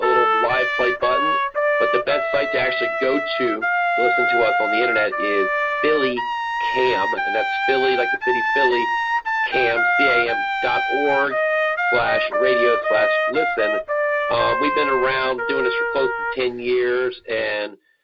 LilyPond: \new Staff \with { instrumentName = "trumpet" } { \time 4/4 \tempo 4 = 117 a'4 d''4 cis''4 d''4 | e''2. f''4~ | f''2 d''2 | ais''2 g''2 |
a''4 ais''4 a''8 g''8 f''4 | g''2 dis''4 f''8 dis''8 | d''4 dis''4 f''8 dis''8 d''4 | c''2 ais'2 | }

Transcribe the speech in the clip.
a little live play button, but the best site to actually go to to listen to us on the internet is Philly Cam, and that's Philly, like the city Philly, Cam, C-A-M dot org slash radio slash listen. Um, we've been around doing this for close to 10 years, and